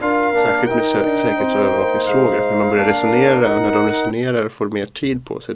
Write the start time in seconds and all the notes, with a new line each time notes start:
0.00 D4 F4 A#4 F5
0.31 A#3 D4
0.65 D#4 G5
1.03 D4
1.36 C4 C5
1.73 A#3
2.06 G#3 F5
2.74 A#3 D4 A#4
3.42 D#4 F#5